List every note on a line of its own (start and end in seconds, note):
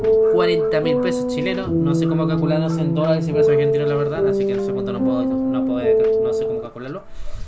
0.00 0.82 A3
0.82 1.65 B3
1.66 3.31 E3
3.31 4.14 A3
4.15 4.98 G3
4.98 5.81 C4
5.81 6.64 A3